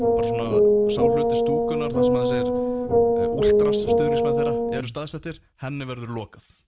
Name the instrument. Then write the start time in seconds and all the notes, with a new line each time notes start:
tuba
0.00 A#3
0.49 G#3
0.98 A#3
1.94 B3
2.90 A#3
3.37 G#3
3.86 A#3